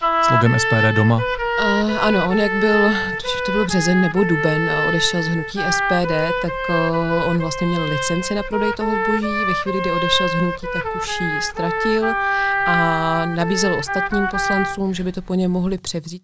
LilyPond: \new Staff \with { instrumentName = "oboe" } { \time 4/4 \tempo 4 = 130 e'4 a'4. b'8 ais'4 | b'4 a'2 b'4 | gis'4 a'2. | g'4 b'4 c''4 b'4 |
c''2~ c''8 ais'8 a'4 | d''4 c''2 b'8 a'8 | gis'4 a'4 g'2~ | g'4 a'4 g'8 fis'8 g'4 | }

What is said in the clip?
s logem SPD doma? Uh, ano, on jak byl, tuž to byl březen nebo duben, odešel z hnutí SPD, tak uh, on vlastně měl licenci na prodej toho zboží. Ve chvíli, kdy odešel z hnutí, tak už ji ztratil a nabízel ostatním poslancům, že by to po něm mohli převzít.